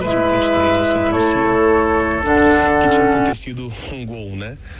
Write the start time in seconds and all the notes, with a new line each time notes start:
0.00 G#3 B4 E5
0.07 E4
1.11 A3 A4 C#5
2.22 D3 D4 F#5
2.82 C#4